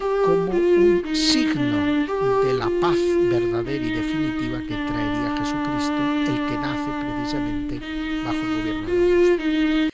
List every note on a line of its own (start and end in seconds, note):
0.00 0.51 G4
0.51 1.03 F4
1.04 1.56 D#4
1.56 2.07 D4
2.07 2.59 G4
2.62 3.65 F4
3.65 4.69 D#4
4.69 7.81 D4
7.81 8.85 D#4
8.87 9.38 F4
9.38 9.90 D#4